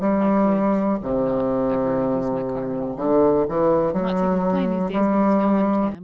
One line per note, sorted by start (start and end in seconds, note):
0.00 0.98 G3
1.01 2.96 C3
2.96 3.46 D3
3.48 3.93 E3
3.93 4.91 F#3
4.92 5.90 G3